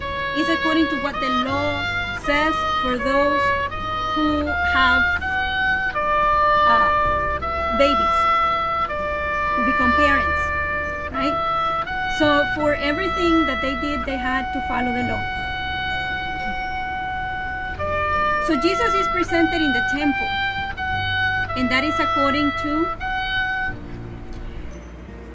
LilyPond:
\new Staff \with { instrumentName = "oboe" } { \time 4/4 \tempo 4 = 81 cis''4. dis''8 f''4 dis''4 | cis''4 dis''4 f''4 fis''4 | d''2 e''2 | d''2. e''4 |
fis''4 e''2 fis''4~ | fis''1 | d''4 e''4 fis''4 g''4 | fis''4 e''2 fis''4 | }